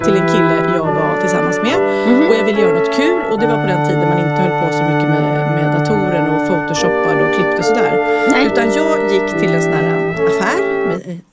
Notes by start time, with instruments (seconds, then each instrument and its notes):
0.00 tuba E3, trombone E4, horn G4, trumpet B4
0.82 tuba F#3, trombone D4, horn A4, trumpet D5
1.69 tuba G3, horn B4, trumpet E5
2.52 tuba A3, trombone C#4, horn A4
3.37 tuba D3, trombone D4, trumpet F#5
5.92 tuba D4
6.74 tuba A#3, horn G4, trumpet D5
7.60 tuba A3, horn A4, trumpet F5
8.45 tuba G3, horn A#4, trumpet E5
9.30 tuba E3, horn G4
10.14 tuba A3, trombone C#4, horn A4
10.54 horn G4